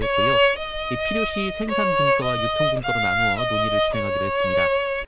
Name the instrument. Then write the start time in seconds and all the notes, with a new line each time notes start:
violin
0.01 C#5
0.56 D#5
1.68 C#5
2.21 D#5
2.83 F5
3.36 D#5
3.92 C#5